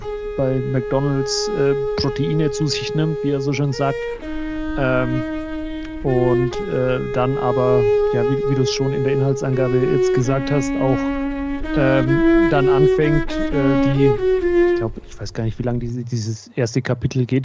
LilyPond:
\new Staff \with { instrumentName = "viola" } { \time 4/4 \tempo 4 = 129 gis'1~ | gis'1 | ais'4 dis'2.~ | dis'4 f'4 gis'2~ |
gis'1~ | gis'8 fis'4. cis'2~ | cis'4 dis'4 e'4 fis'4 | e'8 dis'8 cis'4 gis'8 fis'8 f'4 | }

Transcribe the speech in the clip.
bei McDonalds Proteine zu sich nimmt, wie er so schön sagt. Ähm, und dann aber, ja, wie, wie du es schon in der Inhaltsangabe jetzt gesagt hast, auch ähm, dann anfängt, die, ich glaube, ich weiß gar nicht, wie lange diese, dieses erste Kapitel geht.